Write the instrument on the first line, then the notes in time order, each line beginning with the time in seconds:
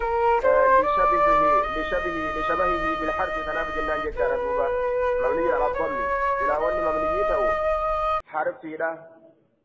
flute
0.00 A#4
0.43 C5
0.82 D5
1.62 D#5
4.15 B4
5.73 C#5
6.58 D#5